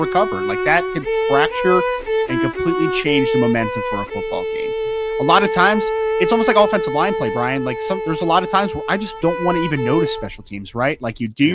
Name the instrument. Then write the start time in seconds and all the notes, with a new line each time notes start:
violin
0.00 F#4
1.04 A4
1.50 B4
2.05 A4
2.28 E4
2.55 F#4
3.05 A4
3.56 B4
4.09 A4
9.22 B4
9.76 A4